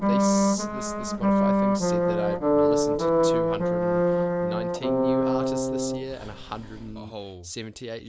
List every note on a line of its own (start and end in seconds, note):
0.00 0.57 G3
0.57 1.17 G#3
1.21 1.79 G3
1.79 2.39 F3
2.39 2.97 D3
2.97 3.57 E3
3.58 4.78 F3
4.80 6.00 C3